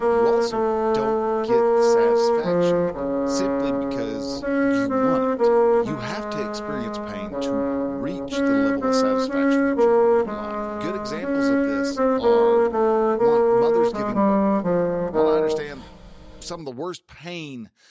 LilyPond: \new Staff \with { instrumentName = "bassoon" } { \time 4/4 \tempo 4 = 123 ais4 a2 ais4~ | ais4 f4 cis2~ | cis4 cis'4 c'4 ais4 | gis2. cis4~ |
cis4 cis'4 c'4 cis'4 | ais4 gis2 cis'4~ | cis'8 c'8 ais4 a4 ais4~ | ais8 gis8 g4 f4 dis4 | }